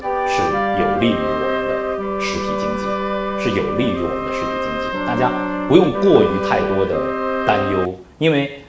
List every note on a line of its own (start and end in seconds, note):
0.00 0.49 B3
0.00 4.92 G4
0.00 0.98 D5
0.00 0.51 G5
0.49 0.98 G3
0.49 1.01 F5
0.98 1.97 C4
0.98 1.96 C5
0.98 1.99 D#5
1.97 3.93 G3
1.97 3.92 B4
1.97 3.94 D5
3.92 4.91 C4
3.92 5.89 C5
3.92 4.92 D#5
4.91 5.90 F#3
4.91 5.90 D4
4.91 6.91 D5
5.91 6.89 G3
5.91 7.85 G4
5.91 6.91 B4
6.89 7.85 C4
6.89 7.85 C5
6.89 7.85 D#5